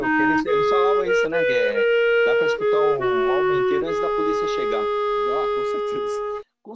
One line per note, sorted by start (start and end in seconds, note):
0.00 0.43 D#4
0.44 1.05 G#4
1.05 1.26 A#4
1.30 1.73 B4
1.73 2.58 A#4
2.58 2.98 G#4
2.98 3.84 F#4
3.84 6.41 G#4